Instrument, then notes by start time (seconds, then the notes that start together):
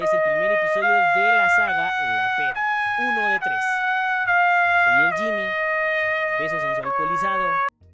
trumpet
0.00 D#5
0.81 F5
1.67 F#5
2.54 G#5
3.41 F#5
4.26 F5
5.11 D#5
6.83 C#5